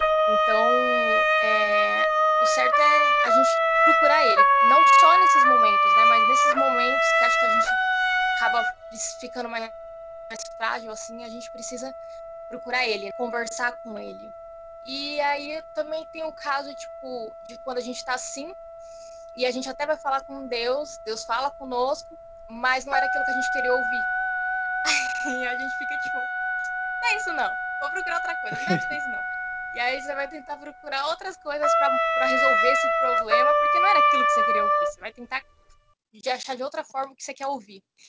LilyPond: \new Staff \with { instrumentName = "trumpet" } { \time 4/4 \tempo 4 = 55 dis''2~ dis''8 d''8 e''4 | cis''4 d''4 e''4 fis''4 | e''1~ | e''1~ |
e''1~ | e''4 fis''2.~ | fis''1~ | fis''4 e''4. d''4. | }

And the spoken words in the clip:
Então, é, o certo é a gente procurar ele, não só nesses momentos, né? Mas nesses momentos que acho que a gente acaba ficando mais, mais frágil, assim, a gente precisa procurar ele, conversar com ele. E aí também tem o caso, tipo, de quando a gente está assim, e a gente até vai falar com Deus, Deus fala conosco, mas não era aquilo que a gente queria ouvir. E a gente fica tipo, não é isso não. Vou procurar outra coisa. Não deve ser isso não. E aí você vai tentar procurar outras coisas para resolver esse problema, porque não era aquilo que você queria ouvir. Você vai tentar de achar de outra forma o que você quer ouvir.